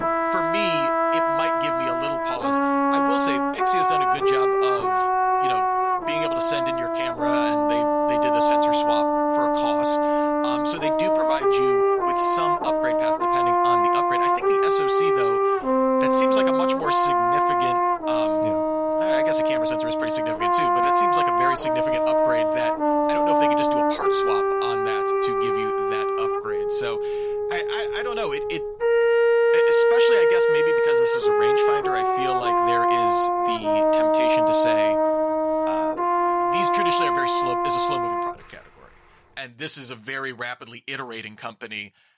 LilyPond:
\new Staff \with { instrumentName = "trombone" } { \time 4/4 \tempo 4 = 50 e'2 cis'4 fis'8 g'8 | fis'4 e'4 d'2~ | d'4 dis'8 g'8 f'8 dis'8 f'4 | g'4 c'4 f'4 dis'4~ |
dis'4 f'4 dis'4 d'4 | g'2 gis'2 | ais'2 gis'8 fis'8 f'4 | dis'2 f'2 | }